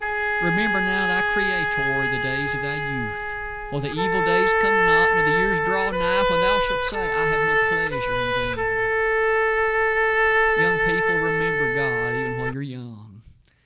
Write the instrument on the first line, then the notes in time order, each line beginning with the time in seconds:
oboe
0.00 G#4
3.96 A4
5.91 B4
6.93 A4
7.90 B4
8.56 A4